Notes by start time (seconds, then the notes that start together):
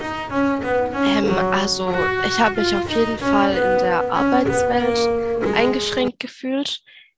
0.00 D#4
0.30 C#4
0.63 B3
0.93 C#4
1.29 F#3
1.93 F#4
2.54 F4
2.87 D#4
3.20 C#4
3.53 B3
4.14 C#4
4.48 B3
4.78 A#3
5.44 G#3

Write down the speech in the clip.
Ähm, also ich habe mich auf jeden Fall in der Arbeitswelt eingeschränkt gefühlt,